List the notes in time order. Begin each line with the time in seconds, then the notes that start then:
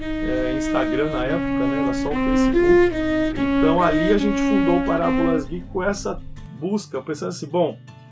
0.00 D#4
1.26 C#4
2.12 C4
2.53 F4
2.91 D#4
3.36 C#4
3.79 D#4
4.17 C#4
5.02 C4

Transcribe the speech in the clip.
é, Instagram na época, né? era só o Facebook. Então ali a gente fundou o Parábolas Geek com essa busca, pensando assim, bom,